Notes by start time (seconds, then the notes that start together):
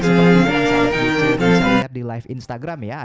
0.00 F3 C4 G#4 F5
0.46 A#3 D4 A#4
0.91 D#3 D#4 G5
1.16 D4
1.38 F3 C4 A4 F5
1.62 G3 B4